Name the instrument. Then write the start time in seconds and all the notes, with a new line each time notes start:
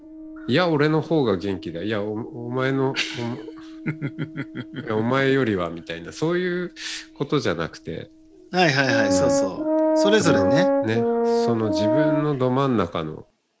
horn
0.00 D#4
8.84 C#4
9.57 D#4
10.20 C#4
10.92 A#3
11.60 D#4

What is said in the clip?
いや、俺の方が元気だ。いや、おお前の、お お前よりは、みたいな、そういうことじゃなくて、はいはいはい、うんそうそう。それぞれね。ね、その自分のど真ん中の、